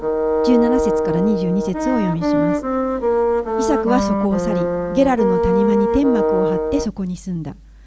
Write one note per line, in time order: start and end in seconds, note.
0.00 1.71 D#3
1.73 2.15 D#4
2.20 2.61 D4
2.61 3.00 C4
3.00 3.43 A#3
3.44 3.85 A3
3.85 4.27 G3
4.30 5.16 F3
5.16 6.00 A#3
6.00 6.86 D#3